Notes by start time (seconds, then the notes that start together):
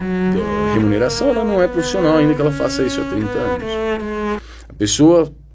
0.00 F#3
0.38 G#3
0.82 A#3
1.59 B3
2.40 C#4
3.21 B3
3.60 A3
4.00 G#3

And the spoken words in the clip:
da remuneração, ela não é profissional, ainda que ela faça isso há 30 anos. A pessoa